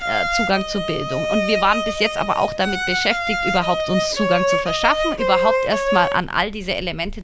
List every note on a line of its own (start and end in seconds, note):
0.00 0.52 F5
0.52 2.59 D#5
2.59 3.10 F#5
3.10 3.60 F5
3.60 4.12 D#5
4.15 4.65 C#5
4.65 5.17 D#5
5.17 5.69 C5
5.70 6.21 C#5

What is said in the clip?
äh, Zugang zur Bildung und wir waren bis jetzt aber auch damit beschäftigt, überhaupt uns Zugang zu verschaffen, überhaupt erstmal an all diese Elemente